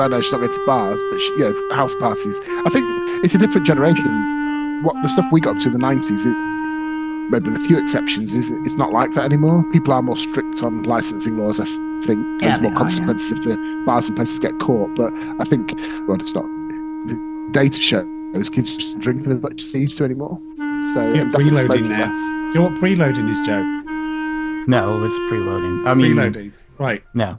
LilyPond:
\new Staff \with { instrumentName = "clarinet" } { \time 4/4 \tempo 4 = 73 g'2. f'4 | d'2 c'8 d'8 dis'4~ | dis'4 d'4 dis'2~ | dis'1~ |
dis'1~ | dis'1~ | dis'4 d'4 dis'2 | d'4 dis'4 f'2 | }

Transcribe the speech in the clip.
I know, she's not going to bars, but she, you know, house parties. I think it's a different generation. What the stuff we got up to in the nineties, it maybe with a few exceptions, is it's not like that anymore. People are more strict on licensing laws. I think Yeah, there's more they are, yeah. consequences if the bars and places get caught. But I think, well, it's not. The data shows kids just drinking as much as they used to anymore. So Yeah, preloading smoking now. less. Do you know what preloading is, Joe? No, it's preloading. I mean, preloading. Right. no.